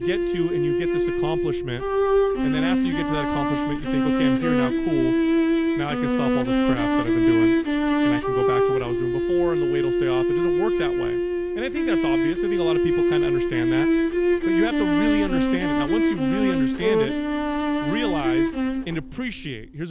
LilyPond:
\new Staff \with { instrumentName = "viola" } { \time 4/4 \tempo 4 = 102 f'2. g'4 | c'4 d'4. c'4 b8 | e'2 b4 c'8 d'8 | e'4 d'4 g'4 f'4~ |
f'1 | e'4 f'2 e'4 | f'8 e'8 d'4 c'8 d'8 e'8 c'8~ | c'8 a8 d'2 e'8 c'8 | }